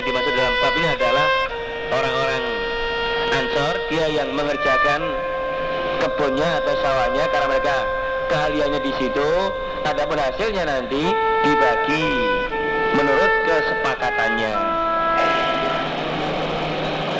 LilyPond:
\new Staff \with { instrumentName = "oboe" } { \time 4/4 \tempo 4 = 120 b'2 c''4 ais'4~ | ais'1~ | ais'4 d''4 c''2~ | c''1~ |
c''1~ | c''2 a'2 | b'4 a'2. | gis'4 e'2. | }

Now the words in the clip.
yang dimaksud dalam bab ini adalah orang-orang ansor dia yang mengerjakan kebunnya atau sawahnya karena mereka keahliannya di situ adapun hasilnya nanti dibagi menurut kesepakatannya.